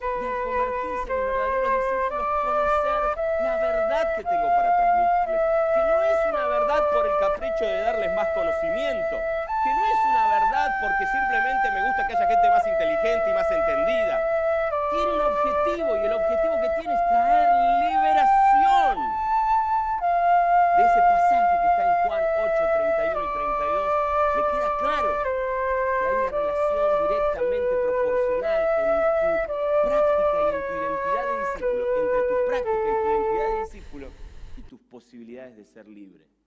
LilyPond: \new Staff \with { instrumentName = "flute" } { \time 4/4 \tempo 4 = 57 b'4 c''4 d''4 e''4 | f''4 e''4 d''4 e''4~ | e''4 a''4 g''4. f''8 | e''2 d''4 e''4 |
f''4 g''4 a''4 f''4~ | f''4 e''4 d''2 | c''4 d''4 b'4 e''4 | d''4 cis''4 b'4 a'4 | }